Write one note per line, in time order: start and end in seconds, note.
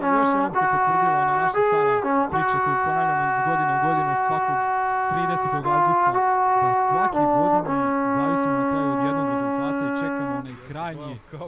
0.00 0.51 C#4
0.54 1.53 F#4
1.53 2.03 G#4
2.03 2.28 C#4
2.32 5.62 F#4
5.63 6.13 F4
6.13 7.12 F#4
7.12 7.63 D4
7.66 10.45 C#4